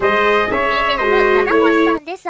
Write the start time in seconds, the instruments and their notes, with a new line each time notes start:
0.00 tuba G#3, viola G#4, trumpet C5 D#5
0.51 tuba C#4, trumpet C#5 E5
0.97 tuba G#3, viola F#4, trumpet C5 D#5
1.45 tuba A3, viola E4, trumpet C#5